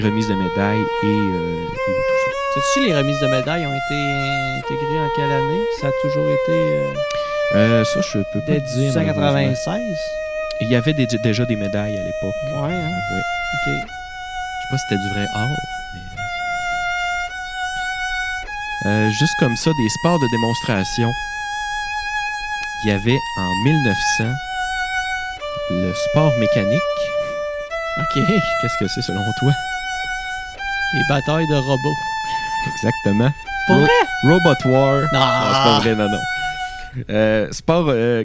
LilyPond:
\new Staff \with { instrumentName = "violin" } { \time 4/4 \tempo 4 = 52 ais'4. c''8 cis''8 dis''8 f''4 | ais'4 c''4 d''4 dis''4~ | dis''2. f''4 | fis''2 f''4 fis''4 |
gis''4 ais''4 gis''2 | ais''8 gis''8 fis''4 d''2 | e''4 fis''4. g''8 a''4~ | a''4 g''8 fis''8 e''4 fis''4 | }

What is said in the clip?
remises de médailles et, et tout ça. Sais-tu si les remises de médailles ont été intégrées en quelle année? Ça a toujours été ça, je peux pas te dire. malheureusement. 1996? Il y avait des- déjà des médailles à l'époque. Ouais, hein? Ouais. OK. Je sais pas si c'était du vrai or, mais. euh. Euh, juste comme ça, des sports de démonstration. Il y avait en 1900 le sport mécanique. OK. Qu'est-ce que c'est selon toi? Les batailles de robots. Exactement. C'est pas Ro- vrai? Robot War. Non. c'est pas vrai, non, non. Euh, sport euh,